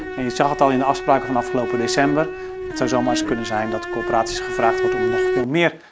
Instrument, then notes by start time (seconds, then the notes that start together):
cello
0.00 F#4
2.70 D#4
3.29 F4
4.35 F#4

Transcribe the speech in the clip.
En je zag het al in de afspraken van afgelopen december. Het zou zomaar eens kunnen zijn dat coöperaties gevraagd wordt om nog veel meer